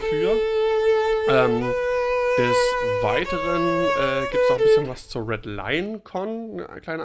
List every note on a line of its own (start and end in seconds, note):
0.00 1.61 A4
1.61 3.23 B4
3.25 4.32 C#5
4.32 4.58 B4
4.58 4.85 A4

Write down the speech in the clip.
für. Ähm, des Weiteren äh, gibt es noch ein bisschen was zur Red Lion Con, eine kleine